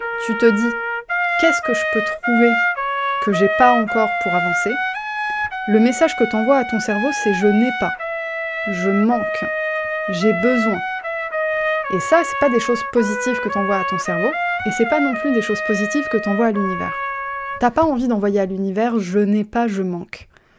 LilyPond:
\new Staff \with { instrumentName = "trumpet" } { \time 4/4 \tempo 4 = 109 ais'2 f''4 dis''4 | f''4 cis''4 dis''4 f''4~ | f''8 fis''8 gis''4 fis''2~ | fis''8 gis''4 fis''4 e''4.~ |
e''8 dis''2 e''4 fis''8 | e''8 dis''4 cis''2 b'8~ | b'8 cis''4 dis''8 f''8 fis''8 f''8 dis''8~ | dis''2 cis''2 | }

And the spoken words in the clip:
tu te dis qu'est-ce que je peux trouver que j'ai pas encore pour avancer, le message que tu envoies à ton cerveau, c'est je n'ai pas, je manque, j'ai besoin. Et ça, c'est pas des choses positives que tu envoies à ton cerveau, et c'est pas non plus des choses positives que tu envoies à l'univers. T'as pas envie d'envoyer à l'univers je n'ai pas, je manque.